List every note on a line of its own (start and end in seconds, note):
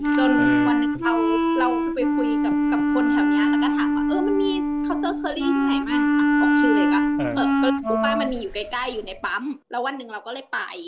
0.00 0.98 D4
0.98 1.96 E4
1.96 5.36 D4
5.36 5.85 C#4
5.86 7.31 D4
7.31 7.80 C#4
7.82 8.30 A3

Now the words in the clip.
จนเออวันหนึ่งเราเราคือไปคุยกับกับคนแถวเนี้ย แล้วก็ถามว่าเออมันมีเคาน์เตอร์เคอรี่ที่ไหนมั่งอะออกชื่อไปเลยก็เออเออก็เลยรู้ว่ามันมีอยู่ใกล้ๆอยู่ในปั๊ม แล้ววันหนึ่งเราก็เลยไป